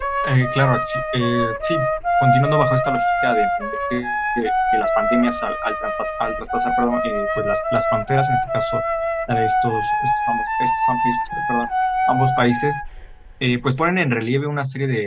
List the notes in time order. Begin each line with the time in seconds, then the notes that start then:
0.00 C#5
0.40 D#5
1.19 C#5
1.59 D#5
2.03 F5
2.43 D#5
2.83 F5
3.59 C#5
4.02 G#5
4.43 F#5
4.82 E5
5.22 D#5
6.47 F#5
6.88 D#5
7.63 E5
8.06 F#5
8.47 E5
9.28 F#5
9.68 G#5
10.46 A5
11.28 G#5
11.67 F#5
12.47 G#5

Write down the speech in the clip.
Eh, claro, sí. Eh, sí, continuando bajo esta lógica de entender que, las pandemias al, al, traspasar, al traspasar eh, pues las, las, fronteras, en este caso la de estos, ambos, estos, ambos países, pues ponen en relieve una serie